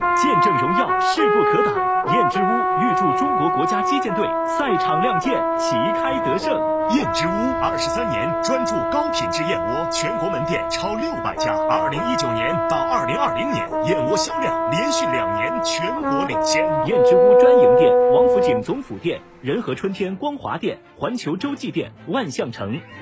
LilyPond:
\new Staff \with { instrumentName = "trombone" } { \time 4/4 \tempo 4 = 103 f'4. fis'8 gis'4 fis'8 f'8 | fis'2. e'4 | fis'4 e'2 dis'4 | e'1~ |
e'2.~ e'8 dis'8~ | dis'8 e'2. dis'8~ | dis'8 e'2. cis'8 | dis'4 b2. | }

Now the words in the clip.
见证荣耀，势不可挡。燕之屋预祝中国国家击剑队赛场亮剑，旗开得胜。燕之屋二十三年专注高品质燕窝，全国门店超六百家。二零一九年到二零二零年，燕窝销量连续两年全国领先。燕之屋专营店：王府井总府店、仁和春天光华店、环球洲际店、万象城。